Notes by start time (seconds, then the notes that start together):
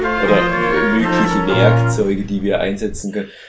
0.00 A3 F4 C5 F5
0.26 F3 D#5
0.50 A#3 C#5
0.75 A#4
1.00 F3 D#4 A4 C5
1.26 C#4 A#4
1.48 A#2 F4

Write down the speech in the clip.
Oder mögliche Werkzeuge, die wir einsetzen können.